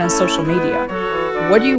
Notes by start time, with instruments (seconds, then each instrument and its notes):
0.00 bassoon A3, cello C#4, clarinet E4, trumpet A4
0.41 bassoon G#3, cello B3, trumpet B4
0.87 bassoon F#3, cello F#4, clarinet A4, trumpet C#5
1.09 bassoon E3
1.33 bassoon D3, trumpet D5
1.58 trumpet F#5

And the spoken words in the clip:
on social media what do you